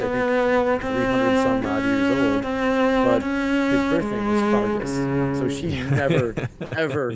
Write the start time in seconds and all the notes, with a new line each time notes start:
0.00 B3
0.81 C4
1.64 C#4
2.43 C4
3.21 C#4
4.00 G#3
4.82 C#3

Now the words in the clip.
I think 300 some odd years old, but his birth name was Fergus. So she never ever